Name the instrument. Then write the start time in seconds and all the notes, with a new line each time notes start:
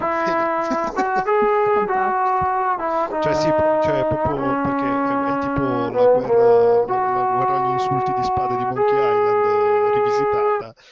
trombone
0.00 E4
0.95 F#4
1.26 G#4
1.88 F#4
2.78 E4
3.11 D#4
4.37 C#4
5.92 B3
6.25 A#3
6.88 F#4
8.75 G#4